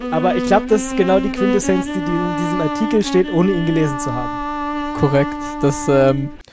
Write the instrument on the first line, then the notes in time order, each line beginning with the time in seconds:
viola
0.00 B3
0.68 C4
1.36 B3
1.62 C#4
1.86 D4
3.03 C#4
3.23 D4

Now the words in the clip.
Aber ich glaube, das ist genau die Quintessenz, die, die in diesem Artikel steht, ohne ihn gelesen zu haben. Korrekt. Das, ähm,